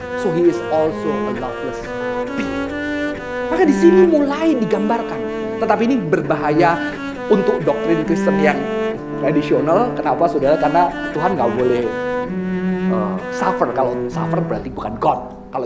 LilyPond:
\new Staff \with { instrumentName = "cello" } { \time 4/4 \tempo 4 = 132 b4 ais4 gis4 ais4 | b4 cis'4 d'4 b4 | g4 a2.~ | a4.~ a16 d4 d'8 cis'8 b16~ |
b8. a4 g4 a4 d16~ | d2. cis'4 | d'8 b8 gis8 ais8 b4 fis4~ | fis4 b4 b,4 e4 | }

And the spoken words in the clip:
So he is also a loveless. Maka di sini mulai digambarkan. Tetapi ini berbahaya untuk doktrin Kristen yang tradisional. Kenapa saudara? Karena Tuhan nggak boleh uh, suffer. Kalau suffer berarti bukan God kalau